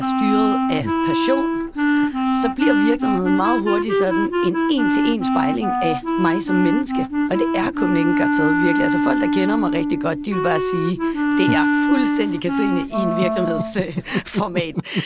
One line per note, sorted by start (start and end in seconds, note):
0.00 0.83 C4
0.83 1.69 E4
1.75 2.11 D4
2.11 2.54 C4
2.57 2.97 D4
2.97 3.19 C4
3.21 3.41 D4
3.41 3.62 E4
3.63 3.84 F4
3.86 4.06 G4
4.06 4.28 E4
4.29 4.51 F4
4.51 4.72 E4
4.73 5.16 D4
5.16 5.57 C4
5.57 6.00 B3
6.02 6.43 E4
6.43 6.85 D4
6.85 7.06 C4
7.09 7.29 D4
7.29 7.72 E4
7.72 10.28 D4
10.28 10.92 F#4
10.96 11.13 E4
11.13 12.42 D4
12.43 12.86 C#4
12.89 13.75 A3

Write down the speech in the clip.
styret af passion, så bliver virksomheden meget hurtigt sådan en en-til-en spejling af mig som menneske. Og det er Cartel virkelig. Altså folk, der kender mig rigtig godt, de vil bare sige, det er fuldstændig Katrine i en virksomhedsformat.